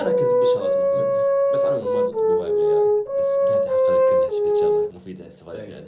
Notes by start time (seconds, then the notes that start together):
0.00 B4
0.59 C#5
1.81 B4
2.12 A4
2.43 G#4
3.05 C#5
3.67 C5
4.28 G#4